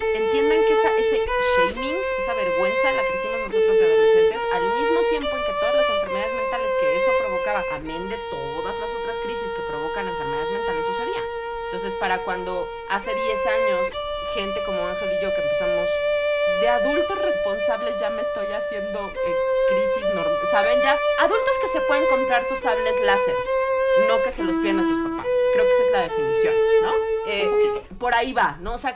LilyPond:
\new Staff \with { instrumentName = "violin" } { \time 4/4 \tempo 4 = 69 a'4. b'8 c''2 | a'4 ais'4 d''4 c''4~ | c''4 ais'2.~ | ais'2. c''4 |
d''1~ | d''2 c''4 d''4~ | d''8 c''4. b'4 c''4 | e'4 b'4 a'4. gis'8 | }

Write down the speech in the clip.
entiendan que esa, ese shaming, esa vergüenza la crecimos nosotros de adolescentes al mismo tiempo en que todas las enfermedades mentales que eso provocaba, amén de todas las otras crisis que provocan enfermedades mentales, sucedía. Entonces para cuando hace 10 años gente como Ángel y yo que empezamos de adultos responsables ya me estoy haciendo eh, crisis normal, ¿saben? Ya adultos que se pueden comprar sus sables láseres, no que se los piden a sus papás. Creo que esa es la definición, ¿no? Eh, Un poquito. por ahí va, ¿no? O sea,